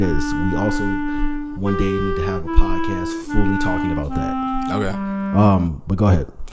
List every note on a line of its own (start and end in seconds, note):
0.00 1.59 D4
1.63 2.43 G4
2.43 3.24 E4
3.25 4.05 D4
4.05 4.86 C4
4.86 5.66 G3